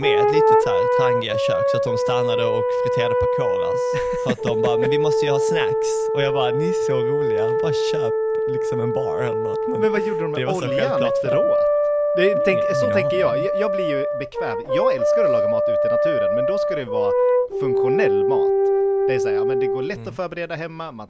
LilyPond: \new Staff \with { instrumentName = "horn" } { \time 4/4 \tempo 4 = 96 gis'8 a'8 b'4 cis''4 b'4~ | b'2. a'4~ | a'1~ | a'1~ |
a'4 cis''4 d''2~ | d''2. ais'8 c''8 | d''2. b'4 | g'1 | }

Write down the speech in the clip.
med ett litet så här trangiga kök så att de stannade och friterade pakoras. För att de bara, men vi måste ju ha snacks. Och jag bara, ni är så roliga, bara köp liksom en bar eller något. Men vad gjorde de med oljan efteråt? Det, tänk, så tänker jag. jag. Jag blir ju bekväm. Jag älskar att laga mat ute i naturen, men då ska det vara funktionell mat. Det är så här, ja men det går lätt Mm. att förbereda hemma, man